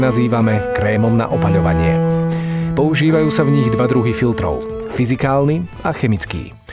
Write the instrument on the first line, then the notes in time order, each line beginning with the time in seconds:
double bass
0.00 A3
0.41 B3
1.30 E3
3.11 A3